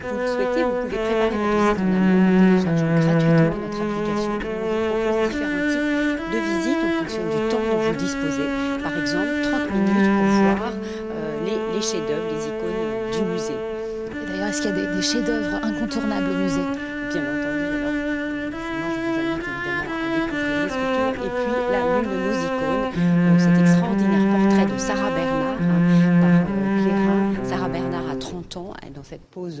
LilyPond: \new Staff \with { instrumentName = "cello" } { \time 4/4 \tempo 4 = 68 b4 a8 gis8 fis4 e4 | gis4 a4 d'4 e'4 | a4 cis'4 d'4 g4 | a1 |
d'2 cis'4 d'4~ | d'4 e'4 f'8 e'8 d'8 c'8 | b4 c'4 f4 g4 | c'4 f4 g4 c4 | }